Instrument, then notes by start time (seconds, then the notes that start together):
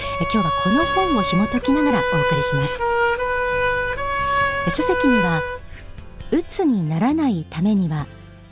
oboe
0.00 C#5
1.62 B4
2.79 A#4
3.17 B4
3.96 C#5
4.78 B4